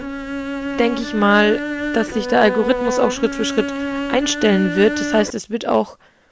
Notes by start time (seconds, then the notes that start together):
0.00 C#4
1.02 D4
2.11 B3
3.15 C#4
4.20 D4